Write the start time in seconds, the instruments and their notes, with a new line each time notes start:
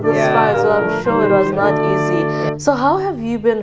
0.00 tuba D3, trombone A3, horn F#4, trumpet D5
0.51 tuba G3, trombone A#3, horn D4, trumpet A#4
0.78 tuba F3, trombone A3
1.04 tuba D#3, trombone G3, horn G4, trumpet C5
1.55 tuba D3, trombone A3, horn F#4, trumpet D5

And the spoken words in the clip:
this far So. I'm Yeah. sure it was you. not easy. So how have you been